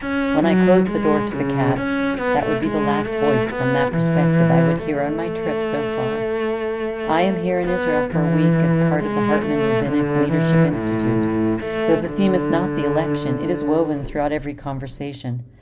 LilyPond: \new Staff \with { instrumentName = "cello" } { \time 4/4 \tempo 4 = 137 cis'4 fis4 gis4 cis4 | cis'4 b8 a8 gis4 a4 | b4 e2 a4~ | a1~ |
a4. b4 e4.~ | e8 gis4 a4 d4 e8~ | e8 a,2 a4 d8~ | d1 | }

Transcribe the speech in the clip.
When I closed the door to the cab, that would be the last voice from that perspective I would hear on my trip so far. I am here in Israel for a week as part of the Hartman Rabbinic Leadership Institute. Though the theme is not the election, it is woven throughout every conversation.